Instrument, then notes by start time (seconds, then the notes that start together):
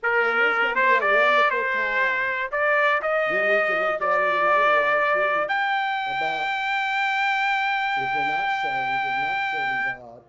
trumpet
0.02 A#4
0.75 C5
1.00 D5
1.50 C5
2.51 D5
3.01 D#5
4.00 D5
5.48 G5